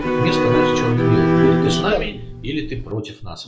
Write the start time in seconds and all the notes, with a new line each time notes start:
0.00 D#3 B3 F#4 B4
0.95 E3 E4 G4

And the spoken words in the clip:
мир становится черно-белым. Или ты с нами, или ты против нас.